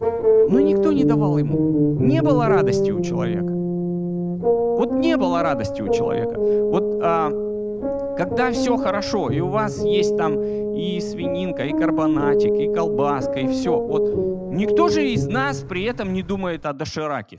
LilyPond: \new Staff \with { instrumentName = "tuba" } { \time 4/4 \tempo 4 = 123 ais8 a8 g4 d4 dis8 d8 | c8 d8 g4 f2~ | f4 ais4 c'4 cis'4 | ais4 gis2. |
cis'4 ais8 c'8 cis'4 cis4 | gis2. cis'4 | dis'4 gis2 cis'8 c'8 | ais8 gis8 fis4 gis4 cis4 | }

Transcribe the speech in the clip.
но никто не давал ему. Не было радости у человека. Вот не было радости у человека. Вот а, когда все хорошо, и у вас есть там и свининка, и карбонатик, и колбаска, и все. Вот никто же из нас при этом не думает о дошираке.